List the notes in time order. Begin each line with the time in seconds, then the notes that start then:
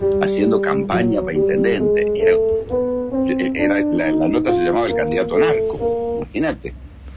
0.00 G3
0.92 F#3
1.33 G3
1.79 G#3
2.19 A3
2.69 B3
3.11 C4
3.58 D4
3.99 D#4
4.47 F4
4.88 A#3
5.32 A3
5.80 A#3